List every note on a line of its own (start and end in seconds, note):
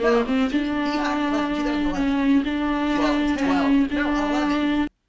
0.00 0.24 A#3
0.26 0.51 C4
0.51 1.94 D4
1.94 2.43 C#4
2.44 3.38 D4
3.38 3.86 C#4
3.91 4.87 D4